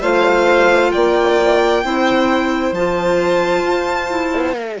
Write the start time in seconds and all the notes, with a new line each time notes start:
0.00 A3 F4 C5 F5
0.91 A#3 D5 G5
1.83 C4 E4 C5
2.72 F3 F4 A5
3.62 F4
4.09 E4